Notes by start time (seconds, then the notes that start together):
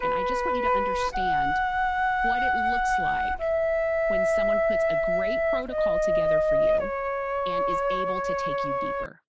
0.00 B4
1.11 F#5
3.38 E5
5.68 D#5
6.79 C#5